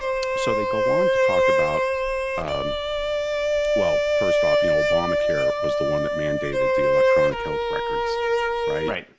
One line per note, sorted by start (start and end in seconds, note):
0.00 2.43 C5
2.48 6.52 D5
6.52 7.31 C5
7.31 8.93 A#4